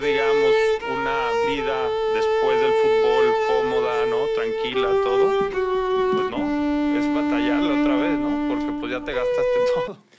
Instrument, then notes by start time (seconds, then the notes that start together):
violin
0.00 A4
0.79 A#4
1.56 A4
4.72 G4
5.53 F#4
6.33 D4
9.12 B4